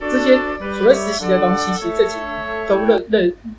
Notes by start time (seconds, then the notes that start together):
0.00 D4 F#4 A4 D5
0.59 G3 G4 B4
0.90 C#5 E5
1.18 D3 A4 D5 F#5
1.79 A3 C#5 E5
2.68 E4 G5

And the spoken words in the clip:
这些所谓实习的东西，其实这几年都热热